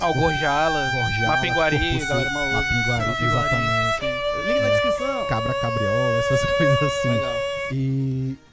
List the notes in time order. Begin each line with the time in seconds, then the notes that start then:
0.00 G5
2.00 F#5
2.99 E5
4.00 D5
4.98 C#5